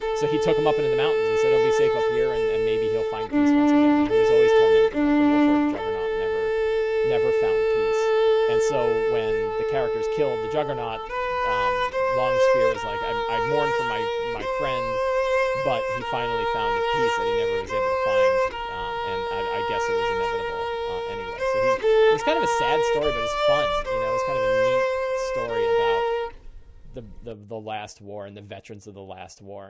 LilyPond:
\new Staff \with { instrumentName = "violin" } { \time 4/4 \tempo 4 = 73 a'1 | d'4 a'4 d'4 a'4~ | a'1~ | a'4. b'4 c''4 ais'8~ |
ais'4. c''2 ais'8~ | ais'4. c''4 ais'4.~ | ais'2 c''8 a'8 ais'4 | d''4 c''2 ais'4 | }